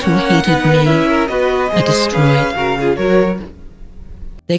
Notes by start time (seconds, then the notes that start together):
0.00 A#3 C#4 C#5 F#5
0.45 B3 D#4 B4
0.85 C#4 E4 E5
1.08 A#4
1.27 B3 F#4 B4 D#5
1.68 G#3 G#4 C5
2.11 C#4 B4 F5
2.55 C#3 F#4 A#4
2.78 F4 G#4
2.96 F#3 F#4 A#4 C#5